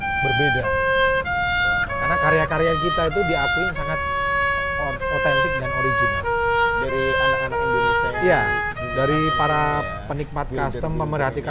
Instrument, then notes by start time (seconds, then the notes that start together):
oboe
0.00 G5
0.62 C5
1.24 F5
1.88 C#5
2.48 D#5
3.09 F5
3.74 C#5
4.99 C5
5.62 C#5
6.23 A#4
6.87 C5
7.50 A#4
8.12 G#4
8.75 D#5